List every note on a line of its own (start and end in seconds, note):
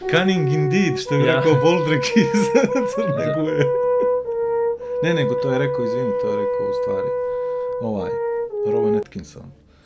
0.01 1.05 F#4
1.05 2.09 B4
2.09 2.63 A#4
2.66 2.92 B4
2.92 3.17 C#5
3.17 3.43 D#5
3.45 4.24 B4
4.24 4.77 A#4
4.79 7.97 B4
7.97 8.50 A#4
8.50 9.03 G#4